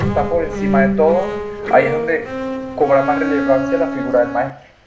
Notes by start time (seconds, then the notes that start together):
0.00 G#3
0.56 G3
1.11 G#3
1.69 A#3
2.25 C4
2.82 C#4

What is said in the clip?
y está por encima de todo. Ahí es donde cobra más relevancia la figura del maestro.